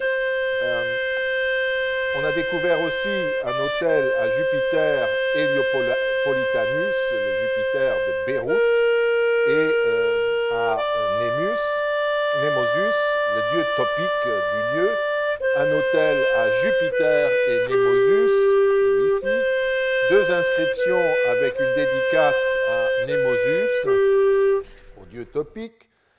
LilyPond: \new Staff \with { instrumentName = "clarinet" } { \time 4/4 \tempo 4 = 78 c''1~ | c''8 d''8 c''2.~ | c''2. ais'4~ | ais'2 d''2~ |
d''1 | c''2 b'4 g'4~ | g'4 c''2 b'4 | c''2 b'4 g'4 | }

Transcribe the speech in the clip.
Euh, on a découvert aussi un hôtel à Jupiter Heliopolitanus, le Jupiter de Beyrouth, et à Nemus, Nemosus, le dieu topique du lieu, un hôtel à Jupiter et Nemosus, celui-ci, deux inscriptions avec une dédicace à Nemosus, au dieu topique,